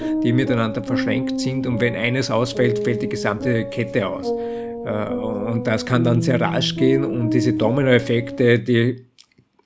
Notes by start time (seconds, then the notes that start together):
0.00 D#4
0.45 C#4
0.86 C4
1.71 C#4
2.53 G#3
3.39 C#4
4.22 A#3
5.08 B3
5.92 E3
6.76 E4
7.18 D#4
7.62 C#4